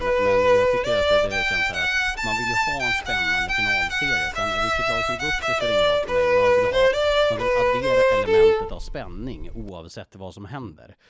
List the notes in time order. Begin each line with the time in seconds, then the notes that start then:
0.00 B4
0.83 D5
1.30 G5
1.73 F#5
2.16 A5
2.79 G5
3.05 F#5
3.48 G5
3.89 F#5
4.35 E5
5.19 F#5
5.42 E5
5.60 D5
6.08 B4
6.72 C5
6.93 D5
7.39 B4
7.81 C5
8.25 A4